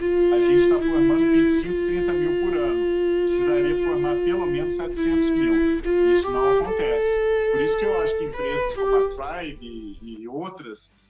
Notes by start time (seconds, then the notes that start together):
0.00 F4
0.81 E4
1.65 F4
4.96 E4
5.84 F4
6.23 G4
6.66 A4
8.33 B4
8.75 G4